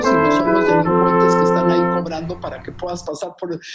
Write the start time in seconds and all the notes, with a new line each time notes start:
0.00 C4 E4 A4 C5
0.23 D4
0.43 E4 G#4 B4
0.65 E3 D4
0.84 F3 C4 A4
1.61 F4